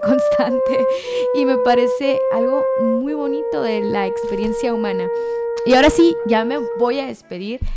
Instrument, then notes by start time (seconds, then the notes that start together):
horn
0.00 D5
0.48 C5
1.03 B4
2.02 C5
3.07 A#4